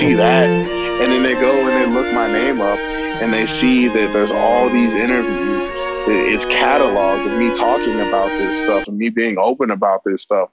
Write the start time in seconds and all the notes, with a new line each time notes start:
0.00 F3 F4 A4 A5
0.65 A#3 D5 A#5
1.27 C4 D#4 C5 A5
1.90 D4 F4 A#4 F5
2.54 D#4 G5
3.14 D#3
3.80 G#3 C5 G#5
5.05 C#4 F4 C#5
5.69 A#3 F#4 A#5
6.31 B3 D#5 G#5
6.96 C#4 F4 C#5
7.28 B4
7.58 D4 A#4 A#5
8.22 D#4 G5